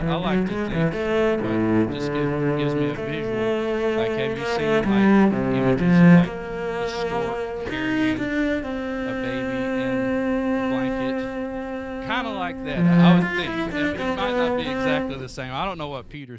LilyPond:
\new Staff \with { instrumentName = "cello" } { \time 4/4 \tempo 4 = 127 e8 fis8 gis8 e8 a4 a,4 | d2~ d16 a4.~ a16~ | a4~ a16 ais8 a8 g4 c8.~ | c16 f4 ais2~ ais8.~ |
ais16 dis'4 d'4 c'4.~ c'16~ | c'1~ | c'2. f4 | f'8 e'8 d'8 c'8 b4 c'4 | }